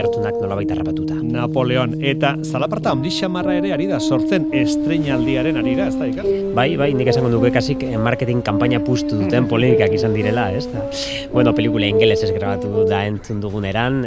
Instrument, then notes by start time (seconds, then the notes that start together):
tuba
0.00 A#3
0.55 D#3
2.84 D#4
3.41 D4
3.96 D#4
4.50 D4
5.09 D#4
5.61 C4
6.22 G3
6.80 G#3
7.05 A#3
7.35 C4
7.91 C#4
8.47 D4
9.64 A3
10.20 B3
10.73 C#4
11.33 D4
11.89 A3
12.44 B3
12.73 A3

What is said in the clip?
hartzunak nolabait harrapatuta. Napoleon, eta zalaparta handi xamarra ere ari da sortzen estreinaldiaren arira, ez da, Iker? Bai, bai, nik esango nuke kasik eh, marketing kanpaina puztu duten polemikak izan direla, ez da. Bueno, pelikula ingelesez grabatu da entzun duguneran,